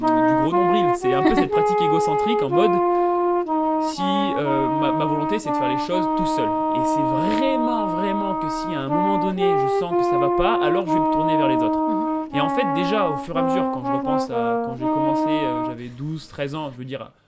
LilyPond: \new Staff \with { instrumentName = "saxophone" } { \time 4/4 \tempo 4 = 122 dis'4 f'4 fis'4 gis'4~ | gis'4 f'2 dis'4 | cis'4 dis'2 d'4 | dis'1~ |
dis'2 d'4 g'4 | f'2 dis'2~ | dis'4 cis'2 c'4 | cis'8 c'8 ais4 dis'2 | }